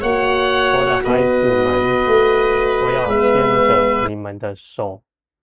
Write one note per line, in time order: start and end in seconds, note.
0.00 1.04 A#3
0.00 3.08 F#4
0.00 1.02 C#5
0.00 1.03 F#5
1.04 2.06 B3
1.04 4.09 B4
1.04 3.07 D#5
2.06 3.06 A3
3.06 4.07 G#3
3.06 4.09 B3
3.06 4.09 E5